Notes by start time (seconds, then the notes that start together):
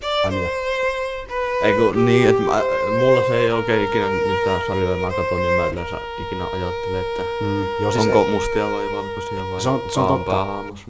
0.02 D5
0.30 C5
1.29 B4
1.94 G4
2.57 C5
3.49 A#4
5.09 C5
5.76 A#4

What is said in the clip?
Ai mitä? Ei kun niin, että mä, mulla se ei oikein ikinä, mitä sarjoja mä katson, niin mä yleensä ikinä ajattelen, että Mm, joo, siis onko mustia vai valkoisia vai Se on- se on totta. päähahmossa.